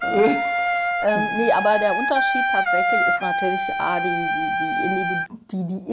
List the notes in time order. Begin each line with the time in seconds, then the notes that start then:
0.00 F5
1.07 G#5
2.14 G5
2.66 F5
3.20 G5